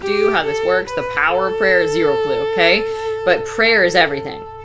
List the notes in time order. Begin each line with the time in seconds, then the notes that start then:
0.01 G4
0.42 A4
0.86 B4
1.26 A4